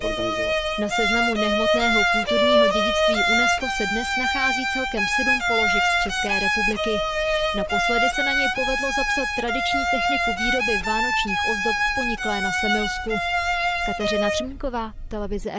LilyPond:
\new Staff \with { instrumentName = "violin" } { \time 4/4 \tempo 4 = 133 dis''2 f''4 dis''4 | f''4 d''4 dis''4 f''4 | g''2. gis''4 | f''4. fis''8 gis''4 dis''4~ |
dis''4 f''4 fis''4 gis''4~ | gis''4 f''2 fis''8 gis''8 | a''4 gis''2 fis''4~ | fis''4 f''2 dis''4 | }